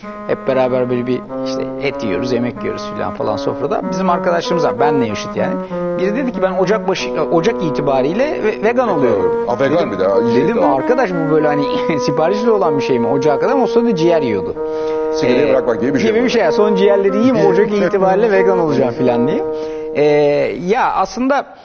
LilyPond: \new Staff \with { instrumentName = "bassoon" } { \time 4/4 \tempo 4 = 95 gis2 c4 cis4 | gis4 cis4 fis4 b8 ais8 | gis8 fis8 f4 fis4 b,4~ | b,2 b8 ais8 gis4 |
ais8. d'16 dis'8 cis'8 b2 | ais2. dis4~ | dis2 ais4 c'8 ais8 | gis8 f8 ais8 ais,8 dis2 | }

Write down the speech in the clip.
hep beraber böyle bir işte et yiyoruz yemek yiyoruz filan falan sofrada. Bizim arkadaşlarımız var benle yaşıt yani. Biri dedi ki ben Ocak başı Ocak itibariyle ve- vegan oluyorum. Aa, vegan dedim, bir daha, Dedim daha. arkadaş bu böyle hani siparişli olan bir şey mi? Ocağa kadar o sırada ciğer yiyordu. Sigarayı Ee, bırakmak gibi bir şey. Gibi bir şey. ya. Son ciğerleri yiyeyim Ocak itibariyle vegan olacağım filan diye. Ee, ya aslında